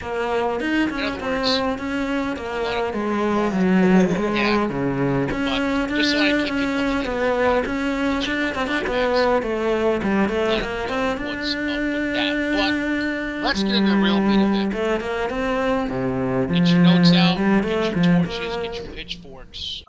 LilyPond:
\new Staff \with { instrumentName = "cello" } { \time 4/4 \tempo 4 = 102 ais4 dis'8 cis'8 c'4 cis'4 | ais4 gis4 fis4 gis4 | cis4 cis'4 d'4 cis'4 | b4 cis'4 d'8 c'16 d'16 b4 |
a4 g8 a8 ais8 c'8 d'4~ | d'2. g4~ | g4 a8 ais8 c'4 c4 | f4. g8 a8 f8 ais4 | }